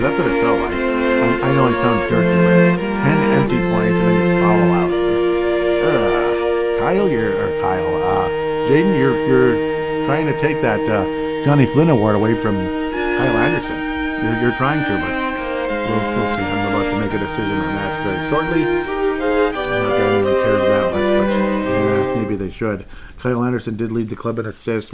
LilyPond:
<<
  \new Staff \with { instrumentName = "violin" } { \time 4/4 \tempo 4 = 86 ais'4 c''4 cis''4 c''4 | ais'4 c''2 d''4~ | d''2 g''2~ | g''1~ |
g''2~ g''8 gis''4 g''8~ | g''2~ g''8 f''4.~ | f''8 g''2. f''8 | g''8 f''8 dis''4 d''8 c''4. | }
  \new Staff \with { instrumentName = "violin" } { \time 4/4 f'1~ | f'8 e'8 a'2 ais'4~ | ais'1~ | ais'1~ |
ais'1~ | ais'4. c''2 ais'8~ | ais'2.~ ais'8 c''8 | d''4 c''4 b'4 g'4 | }
  \new Staff \with { instrumentName = "viola" } { \time 4/4 cis'4 c'4 ais4 a4 | ais4 f'2.~ | f'2 dis'2~ | dis'1~ |
dis'2~ dis'8 f'4 dis'8~ | dis'2.~ dis'8 d'8~ | d'8 dis'2 f'8 g'8 gis'8 | g'2 f'8 dis'4. | }
  \new Staff \with { instrumentName = "cello" } { \time 4/4 ais4 a4 ais4 f4 | g4 f2 ais4~ | ais2 dis2~ | dis1~ |
dis4. dis'4 d'4 dis'8~ | dis'4 d'8 c'8 ais8 gis4 ais8~ | ais8 dis2~ dis8 dis'4 | b4 c'4 g4 c4 | }
>>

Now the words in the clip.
That's what it felt like. I'm, i know I sound jerky, but 10 empty points and then you foul out. Ugh. Kyle, you're, or Kyle, uh, Jaden, you're, you're trying to take that uh, Johnny Flynn award away from Kyle Anderson. You're you're trying to, but we'll we'll see. I'm about to make a decision on that very shortly. Not that anyone cares that much, but yeah, maybe they should. Kyle Anderson did lead the club in assists.